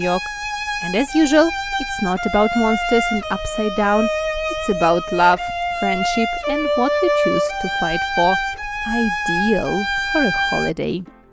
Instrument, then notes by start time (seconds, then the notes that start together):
violin
0.00 G#5
1.07 G5
2.16 F5
3.21 D#5
5.37 F5
6.43 D5
7.48 G5
8.57 G#5
9.64 G5